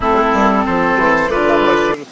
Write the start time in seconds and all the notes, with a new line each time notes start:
0.00 A3 C4 E4 A4
0.33 G3
0.65 F3 A4 C5
0.97 E3
1.30 D3 F4 B4 D5